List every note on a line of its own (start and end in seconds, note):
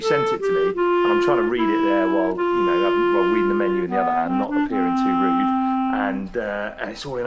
0.00 0.39 A4
0.39 0.74 G4
0.74 1.52 F4
1.55 2.33 E4
2.35 3.87 F4
3.87 4.25 B3
4.25 4.44 C4
4.48 4.67 D4
4.68 6.23 C4